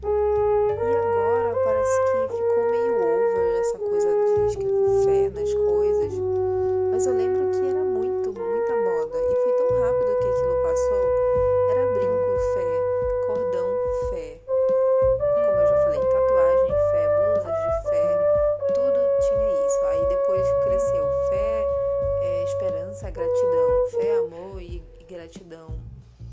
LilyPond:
\new Staff \with { instrumentName = "horn" } { \time 4/4 \tempo 4 = 79 gis'4 ais'4 c''4 ais'4~ | ais'4 gis'4 g'4 gis'4 | fis'2. ais'4 | b'1~ |
b'2. c''4 | d''4 c''4 d''4 e''8 d''8~ | d''8 cis''2.~ cis''8~ | cis''2~ cis''8 b'4 ais'8 | }